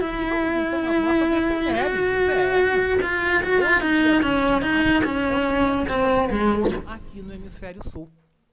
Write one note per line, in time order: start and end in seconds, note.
0.00 1.75 E4
1.76 2.99 F#4
3.01 3.43 F4
3.43 3.61 F#4
3.61 3.81 F4
3.81 4.22 D#4
4.22 4.61 C#4
4.61 5.02 D#4
5.04 5.86 C#4
5.88 6.29 C4
6.29 6.70 G#3